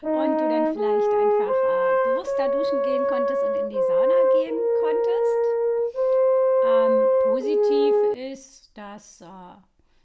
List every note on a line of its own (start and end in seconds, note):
0.02 0.75 D#4
0.75 1.46 G#4
1.46 2.21 C5
2.24 3.72 C#5
3.72 4.46 C5
4.47 5.94 A#4
5.94 7.40 C5
7.40 8.14 G#4